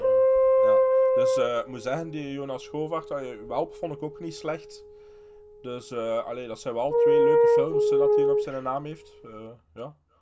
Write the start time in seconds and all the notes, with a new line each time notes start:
0.00 C5
1.52 G#4
6.90 A#4
7.70 G#4